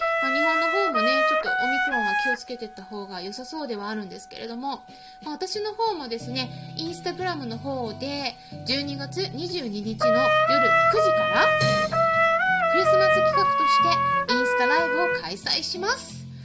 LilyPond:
\new Staff \with { instrumentName = "trumpet" } { \time 4/4 \tempo 4 = 126 e''2 dis''4 fis''4 | gis''4 fis''2.~ | fis''1~ | fis''1~ |
fis''1~ | fis''4 dis''4 e''4 dis''4~ | dis''4 e''4 fis''8 e''8 dis''4 | cis''2 b'2 | }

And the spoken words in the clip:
まあ、日本の方もね、ちょっとオミクロンは気をつけていった方が良さそうではあるんですけれども、まあ、私の方もですね、インスタグラムの方で 12月22日の夜9時から クリスマス企画としてインスタライブを開催します。